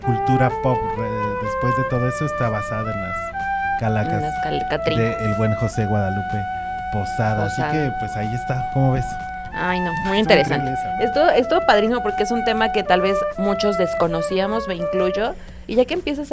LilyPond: \new Staff \with { instrumentName = "flute" } { \time 4/4 \tempo 4 = 126 g'4 a'4 b'4 c''4 | d''2 e''4 g''4 | fis''2 e''2 | fis''1~ |
fis''1 | a''4. g''8 fis''2 | e''4 fis''2 d''4 | e''4. d''8 cis''4 d''4 | }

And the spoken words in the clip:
cultura pop re- después de todo eso está basada en las calacas En las cal- Catrinas. de el buen José Guadalupe Posada. Posada. Así que pues ahí está, ¿cómo ves? Ay, no, muy interesante. esa, ¿no? Esto, esto padrísimo porque es un tema que tal vez muchos desconocíamos, me incluyo. Y ya que empiezas